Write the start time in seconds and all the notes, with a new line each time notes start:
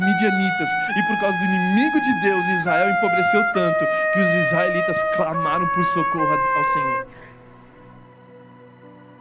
0.00 F#5
0.89 G#5
2.66 F5
3.53 D#5
5.32 C#5
6.18 C5